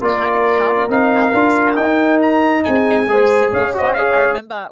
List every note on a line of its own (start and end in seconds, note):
0.00 0.89 A#3
0.00 0.88 F4
0.00 2.63 A#4
0.00 0.90 D5
0.89 1.32 C4
0.89 1.33 D#4
0.89 1.75 F5
1.33 1.76 D4
1.33 1.75 F4
1.75 3.06 D#4
1.75 2.64 D#4
1.75 2.19 G5
2.21 2.64 A#5
2.64 3.08 C4
2.64 3.11 G#4
2.64 3.51 G#5
3.08 3.51 G#3
3.08 3.73 G#4
3.08 3.51 C5
3.51 4.38 C#4
3.51 3.73 C#5
3.51 3.74 F5
3.73 3.95 F#4
3.73 3.97 C5
3.73 3.93 D#5
3.93 4.38 G#4
3.93 4.38 C#5
3.93 4.37 F5